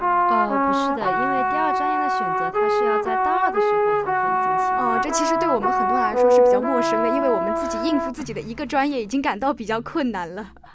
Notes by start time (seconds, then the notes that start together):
0.00 F4
0.48 C#4
1.04 F#4
2.54 G#4
3.04 F#4
3.53 G#4
4.05 F#4
5.08 E4
5.62 F#4
6.12 B3
6.62 E4